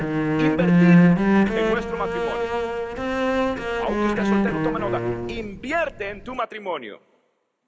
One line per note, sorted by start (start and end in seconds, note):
0.00 0.58 D#3
0.58 1.16 F3
1.16 1.46 G3
1.48 1.76 A3
1.76 2.96 A#3
2.96 3.56 C4
3.58 3.87 A#3
3.87 4.17 G#3
4.17 4.47 G3
4.50 4.77 D#3
4.77 5.37 A#2